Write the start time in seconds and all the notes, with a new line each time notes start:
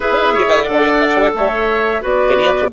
0.00 E4 G#4 B4 E5
0.33 C#5
0.63 D4 A4 D5 F#5
1.34 A3 C#5 E5
2.01 B3 F#4 B4 D5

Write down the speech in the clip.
pública del gobierno sueco, tenían sus